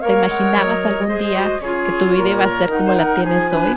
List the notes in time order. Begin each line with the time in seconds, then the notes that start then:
0.00 A#3 A#4 C#5 F5
0.26 G#3 F#5
0.55 F#3 D#5
1.07 G#3 G#4 C5
1.31 F#4
1.59 C#3 F4 G#4 C#5
2.16 A#2 A#4
2.66 D#3 D#4 F#5
2.85 C5
2.96 A#4
3.23 F3 G#4 G#5
3.49 D4 B4